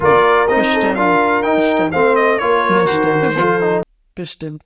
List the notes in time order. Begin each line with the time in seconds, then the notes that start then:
0.00 A#3 F4 A#4 D5
0.47 C4 D#4 D#5
0.73 A4
0.95 D4 F4 A#4 F5
1.42 D#4 G5
1.91 A3 C4 C5 F5
2.15 D#5
2.39 A#3 F4 A#4 C#5
2.85 D#3 F#4 C5
3.36 F3 F4 A4
3.61 D#4